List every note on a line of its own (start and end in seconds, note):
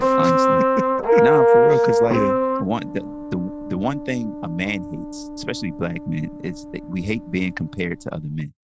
0.00 1.02 C4
1.04 2.10 A#3
2.12 2.63 C4
2.63 8.41 D4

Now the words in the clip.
Honestly, nah, for real. Cause like yeah, one the, the the one thing a man hates, especially black men, is that we hate being compared to other men.